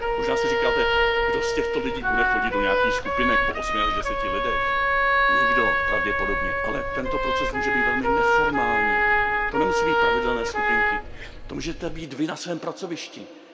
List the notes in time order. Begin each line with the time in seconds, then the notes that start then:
0.00 A#4
2.02 F#4
2.50 B4
3.04 C#5
3.53 D#5
4.03 C#5
7.03 C5
7.52 G#4
8.03 A#4
8.52 G#4
9.53 A#4
10.53 G#4